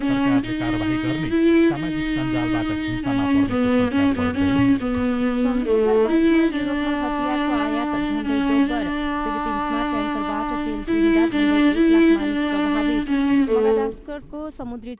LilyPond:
\new Staff \with { instrumentName = "viola" } { \time 4/4 \tempo 4 = 138 cis'4 dis'2 e'4 | dis'2. cis'4 | b4 cis'8 b8 cis'4 b4~ | b4 a4 e'4 d'4~ |
d'2. cis'4 | d'1~ | d'4 e'4 d'4 e'4 | d'2 cis'4 a4 | }